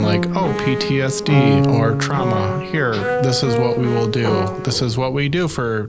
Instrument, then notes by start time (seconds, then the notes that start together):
double bass
0.00 F3
0.46 G#3
1.31 C#3
2.14 F#3
3.00 B3
3.43 A#3
3.83 G#3
4.29 F#3